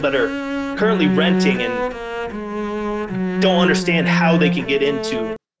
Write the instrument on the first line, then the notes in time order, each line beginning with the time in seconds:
cello
0.00 C#4
0.78 F#3
1.56 B3
1.91 A#3
2.31 G#3
3.09 F#3
3.82 F3
4.64 A3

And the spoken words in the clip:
that are currently renting and don't understand how they can get into